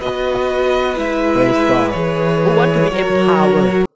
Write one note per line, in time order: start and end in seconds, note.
0.00 0.97 B3
0.00 0.96 F#4
0.00 2.90 B4
0.00 0.98 D#5
0.96 1.94 G#3
0.96 1.92 E4
0.96 1.90 E5
1.90 2.91 E3
1.90 2.90 G#4
1.90 3.83 C#5
2.90 3.86 F#3
2.90 3.86 F#4
2.90 3.86 A#4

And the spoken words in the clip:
Praise God. Who want to be empowered